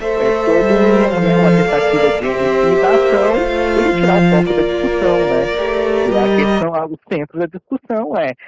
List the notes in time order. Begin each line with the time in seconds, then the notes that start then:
0.00 A3 A4 C5 E5
0.61 G3
0.82 A#4
1.09 F3 A4 F5
1.66 A#3 D5
2.22 C4 G4 C5 E5
2.77 A#3
3.33 A3 F4 F5
3.92 F3
4.44 A#3 A#4 D5
5.57 A3 G4
6.10 G3 D#5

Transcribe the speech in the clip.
É todo um, né, uma tentativa de intimidação e de tirar o foco da discussão, né? que a questão, o centro da discussão é,